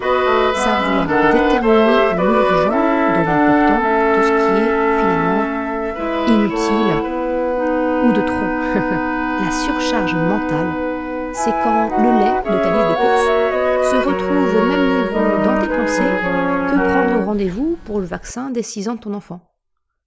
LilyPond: <<
  \new Staff \with { instrumentName = "flute" } { \time 4/4 \tempo 4 = 111 dis''4 e''4 fis''4 e''4 | d''4 e''4 fis''4 e''4~ | e''1 | fis''1~ |
fis''1~ | fis''4 gis''4 fis''4 e''4 | fis''8 e''8 dis''4 cis''2 | dis''4 b'4 cis''4 ais'4 | }
  \new Staff \with { instrumentName = "oboe" } { \time 4/4 b'2 a'8 b'8 c''4 | b'4 a'2.~ | a'2. b'4 | cis''4 b'2.~ |
b'1~ | b'2. cis''4~ | cis''4. b'8 ais'2~ | ais'4 gis'2 fis'4 | }
  \new Staff \with { instrumentName = "clarinet" } { \time 4/4 fis'4 b8 cis'8 d'4 a'8 g'8 | fis'4 e'4 d'4 cis'4~ | cis'2. e'4~ | e'2 dis'2~ |
dis'1~ | dis'4 e'4 fis'4 gis'4 | fis'1 | dis'2 cis'2 | }
  \new Staff \with { instrumentName = "bassoon" } { \time 4/4 b8 a8 gis4 dis4 a4 | b4 cis'4 d'4 a4~ | a2. gis4 | a4 b2.~ |
b1~ | b4 e'4 dis'4 cis'8 b8 | ais4 b4 fis2 | g4 gis8 fis8 f4 fis4 | }
>>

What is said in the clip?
Savoir déterminer l'urgent de l'important, de ce qui est finalement inutile ou de trop. La surcharge mentale, c'est quand le lait de ta liste de courses se retrouve au même niveau dans tes pensées que prendre rendez-vous pour le vaccin des 6 ans de ton enfant.